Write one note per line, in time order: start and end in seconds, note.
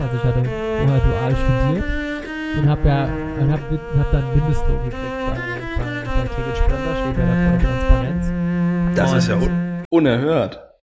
0.00 0.45 A#3
0.45 0.88 A3
0.88 1.30 A#3
1.30 1.75 C4
1.78 2.23 D4
2.25 2.65 D#4
2.65 3.55 D#3
3.59 4.91 A#3
4.91 5.35 C4
5.35 5.58 F4
5.59 5.81 E4
5.83 6.05 D4
6.05 6.26 C4
6.26 6.70 A#3
6.70 7.14 C4
7.15 7.60 F3
7.62 8.05 C4
8.05 9.84 F3